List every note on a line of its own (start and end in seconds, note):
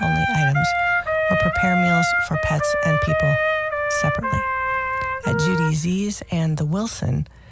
0.00 0.51 G5
0.54 1.04 F5
1.05 1.52 D#5
1.52 2.28 F5
2.32 2.57 D#5
2.59 3.07 D5
3.07 3.70 D#5
3.70 4.21 D5
4.22 5.23 C5
5.23 5.74 A#4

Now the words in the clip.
only items or prepare meals for pets and people separately. At Judy Z's and the Wilson,